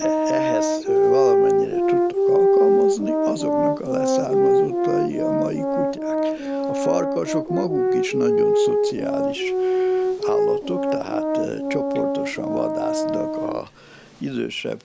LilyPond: \new Staff \with { instrumentName = "horn" } { \time 4/4 \tempo 4 = 141 dis'2 g'2 | f'4 g'2 dis'4 | d'4 c'4 g'4 f'4 | dis'4 cis'4 dis'4 cis'4~ |
cis'4 dis'8 f'8 fis'4 gis'4~ | gis'4 cis'4 fis'2 | gis'4 cis'4 dis'4 cis'4~ | cis'4 dis'2. | }